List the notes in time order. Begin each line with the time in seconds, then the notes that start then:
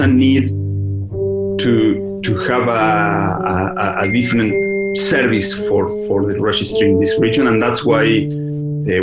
0.00 G2
1.12 G3
2.23 F#3
2.77 E3
3.35 F#3
4.47 G3
5.56 G#3
6.70 A3
7.81 D3